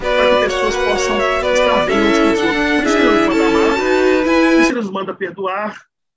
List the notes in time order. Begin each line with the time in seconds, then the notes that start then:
0.00 B3 F#4 B4 D5
0.46 A#3 C#5 F#5
0.72 B4
0.95 C#5
1.19 E5
1.40 B3 B4 D5
1.87 C#4 E4 A4 E5
2.35 D4 F#5
2.83 E4 G#4 E5
3.30 C#4 A4 A5
3.74 D#4 F#4 B4
4.24 E4 G#5